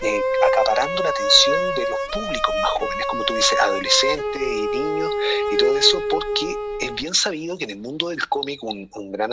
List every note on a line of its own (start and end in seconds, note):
0.00 0.69 C5
0.69 2.08 C#5
2.08 2.79 D#5
2.80 3.84 C#5
3.84 4.17 C5
4.17 6.99 G#4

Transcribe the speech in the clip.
acaparando la atención de los públicos más jóvenes, como tú dices, adolescentes y niños y todo eso, porque es bien sabido que en el mundo del cómic un, gran